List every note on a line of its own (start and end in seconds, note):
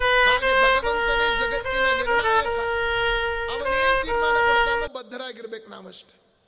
0.00 0.40 B4
0.41 0.81 C5
0.82 1.63 A#4
1.64 2.05 C5
2.05 2.23 A#4
2.23 2.43 A4
2.44 3.64 A#4
3.64 4.04 C5
4.07 4.87 A#4